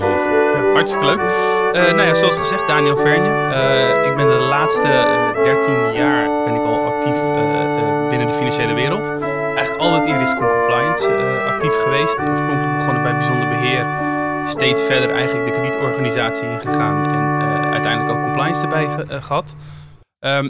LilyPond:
<<
  \new Staff \with { instrumentName = "trumpet" } { \time 4/4 \tempo 4 = 101 b'4. cis''8 d''4 e''8 d''8 | cis''4 d''4 e''4 cis''4 | d''4 e''4 fis''2~ | fis''2.~ fis''8 e''8~ |
e''8 f''4 d''4 e''4 cis''8~ | cis''8 d''2.~ d''8~ | d''8 e''2.~ e''8 | d''1 | }
  \new Staff \with { instrumentName = "horn" } { \time 4/4 fis'4 g'4 a'4 b'4 | a'2 b'4 a'4~ | a'8 gis'8 a'2.~ | a'1~ |
a'4. ais'2 a'8~ | a'1~ | a'1~ | a'1 | }
  \new Staff \with { instrumentName = "trombone" } { \time 4/4 d'4. e'8 fis'4 g'4~ | g'4 fis'4 e'2 | d'4 cis'4 d'2~ | d'2.~ d'8 e'8~ |
e'8 d'8 e'8 f'4 g'4 e'8~ | e'8 fis'2.~ fis'8~ | fis'8 cis'2.~ cis'8 | fis'1 | }
  \new Staff \with { instrumentName = "tuba" } { \time 4/4 b8 a8 g4 fis4 e4 | a4 d4 gis4 a4 | b4 a4 d'2 | d2~ d8 d'4 cis'8~ |
cis'8 d'8 c'8 ais4 g4 a8~ | a8 d2. d'8~ | d'8 a2.~ a8 | d1 | }
>>